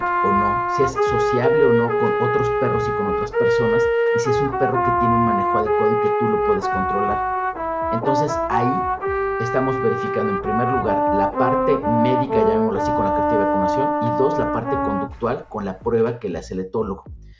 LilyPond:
\new Staff \with { instrumentName = "trombone" } { \time 4/4 \tempo 4 = 127 f'2 gis'4 ais'4 | gis'2. ais'4~ | ais'4 gis'8 fis'8 f'2 | gis'2 fis'2 |
e'4 d'8 e'8 fis'4 g'4~ | g'2 fis'4 d'4 | c'4 d'4 a4 d'4~ | d'2. cis'4 | }